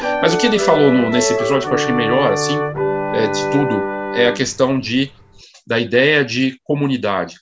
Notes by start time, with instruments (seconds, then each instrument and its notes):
0.00 tuba B3, trombone D4, horn D5, trumpet G5
0.26 tuba A3, trumpet F#5
0.55 tuba G3, trombone B4, trumpet E5
1.10 tuba A3, trombone A4, horn C#5
1.37 trombone G4
1.63 tuba D3, trombone F#4, horn A4, trumpet D5
2.74 tuba G3, trombone D4, horn G4, trumpet B4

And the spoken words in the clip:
Mas o que ele falou no, nesse episódio que eu achei melhor, assim, é, de tudo, é a questão de da ideia de comunidade.